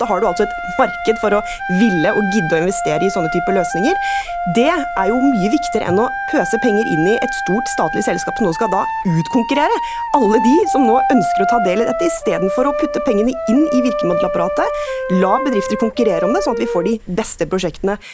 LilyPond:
\new Staff \with { instrumentName = "flute" } { \time 4/4 \tempo 4 = 113 f''2. g''4~ | g''4 f''2 g''4 | f''2. g''4~ | g''1 |
a''4 ais''2 a''4 | g''4 f''4 e''4 d''4~ | d''4 e''8 d''2~ d''8 | c''2 d''4 ais'4 | }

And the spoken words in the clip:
Da har du altså et marked for å ville og gidde å investere i sånne typer løsninger. Det er jo mye viktigere viktigere enn å pøse penger inn i et stort statlig selskap som nå skal da utkonkurrere alle de som nå ønsker å ta del i dette, istedenfor å putte pengene inn i virkemiddelapparatet. La bedrifter konkurrere om det, sånn at vi får de beste prosjektene.